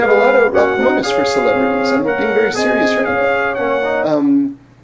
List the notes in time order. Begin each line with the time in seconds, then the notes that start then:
0.00 G#3 B3 G#4 F5
0.50 A#3 C#4 F#4 F#5
0.76 C4 D#4
1.01 C#4 G#4 C#5 F5
1.53 C4
2.04 A#3 A#4 F#5
2.54 C4 G#4 D#5 G#5
3.04 C#4 C#5 F5
3.54 A#3 C#4 F#5
3.83 D#4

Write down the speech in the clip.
have a lot of rachmanis for celebrities. I'm being very serious right now, um,